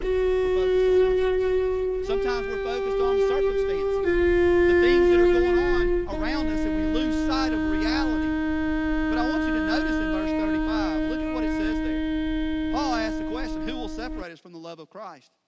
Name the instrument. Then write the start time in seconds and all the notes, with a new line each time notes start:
viola
0.02 F#4
2.04 G4
4.04 F4
6.11 D#4